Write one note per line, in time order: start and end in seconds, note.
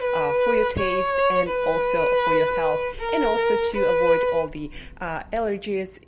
0.00 0.74 B4
0.77 1.46 C#5
1.46 2.94 B4
2.98 3.72 A#4
3.74 4.48 B4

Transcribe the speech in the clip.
uh, for your taste and also for your health, and also to avoid all the uh, allergies,